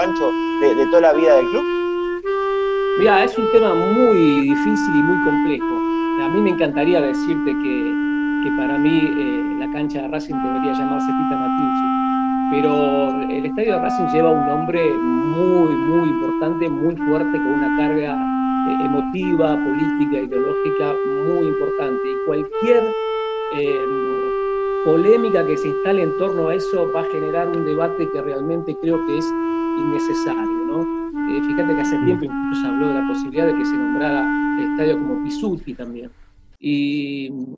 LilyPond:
\new Staff \with { instrumentName = "clarinet" } { \time 4/4 \tempo 4 = 54 e'4 f'4 g'4 a'4 | d'4 e'4 d'2~ | d'4~ d'16 c'2~ c'8.~ | c'16 b4 e'2 d'8.~ |
d'16 c'4 d'4 g'4.~ g'16~ | g'16 a'4 g'2~ g'8.~ | g'2 e'2 | d'4 cis'4 d'2 | }